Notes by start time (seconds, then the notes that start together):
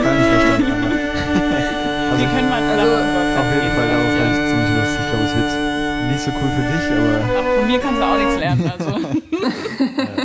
0.00 C#4 E4 A4 E5
0.60 D4 F#5
1.83 D3
6.61 D4
7.21 B3 B4
7.80 A#3 C#4 C#5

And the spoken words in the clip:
Fall nicht verstanden, aber also wir können mal zusammen Also, auf auf jeden gehen, Fall darauf habe ich ziemlich Lust. Ich glaube, es wird nicht so cool für dich, aber Ach, von mir kannst du auch nichts lernen, also.